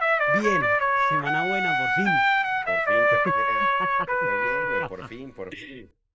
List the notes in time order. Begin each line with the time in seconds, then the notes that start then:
0.00 E5
0.19 D5
0.42 C#5
0.61 D5
0.80 C#5
1.25 F#5
2.05 G5
2.44 F#5
2.66 E5
2.86 D5
3.25 C#5
4.07 B4